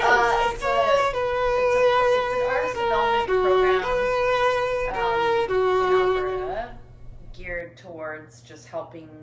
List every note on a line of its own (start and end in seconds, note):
0.00 0.55 A#4
0.61 1.13 C#5
1.13 2.74 B4
2.74 3.28 A#4
3.28 3.82 F#4
3.82 4.91 B4
4.94 5.48 A#4
5.48 6.57 F#4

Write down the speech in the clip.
Uh, it's a it's a it's an artist development program um, in Alberta geared towards just helping